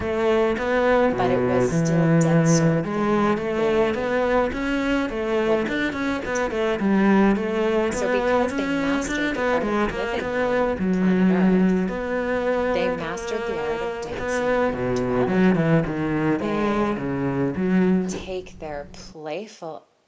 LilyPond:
\new Staff \with { instrumentName = "cello" } { \time 4/4 \tempo 4 = 106 a4 b4 b,4 e4~ | e4 gis4 a4 b4 | cis'4 a4 d'8 cis'8 b8 a8 | g4 a4 b4 cis'4 |
d'8 b8 gis8 ais8 b4 fis4~ | fis4 b2 ais4~ | ais4 b4 b,4 fis8 e8 | dis4 gis4 cis4 fis4 | }